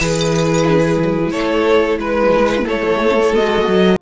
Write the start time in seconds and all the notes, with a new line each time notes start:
0.00 E3 E4 G#4 B4
1.31 A3 A4 C#5
1.98 G#3 B4
2.65 A3 A4 C#5
3.32 G#3 F#4 D#5
3.67 F#3